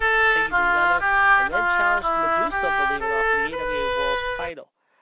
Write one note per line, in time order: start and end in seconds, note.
0.00 0.49 A4
0.50 1.00 F4
1.00 1.50 G4
1.51 2.01 F4
2.01 2.50 E4
2.50 3.00 G4
3.00 3.50 A4
3.51 4.50 B4